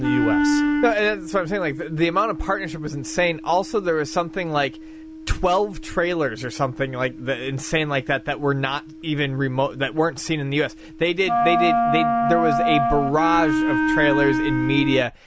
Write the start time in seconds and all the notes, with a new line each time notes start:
0.00 D4
0.93 D#4
11.25 A#3
13.13 D#4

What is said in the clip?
the U.S. No, and that's what I'm saying. Like the, the amount of partnership was insane. Also, there was something like twelve trailers or something like the insane like that that were not even remote that weren't seen in the U.S. They did. They did. They there was a barrage of trailers in media